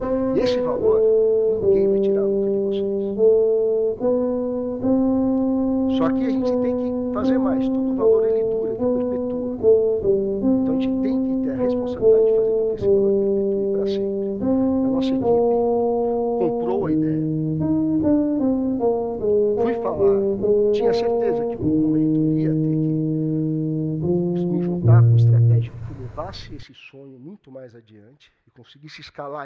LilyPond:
\new Staff \with { instrumentName = "tuba" } { \time 4/4 \tempo 4 = 75 c'8 b8 a4 g2 | a4 b4 c'2 | b4 c'4 a4 b4 | a8 g8 c'4. b8 a4 |
g2 c'4 ais4~ | ais4 dis4 dis'8 d'8 c'8 ais8 | gis8 ais8 g8 gis8 ais4 dis4~ | dis2 f4 ais,4 | }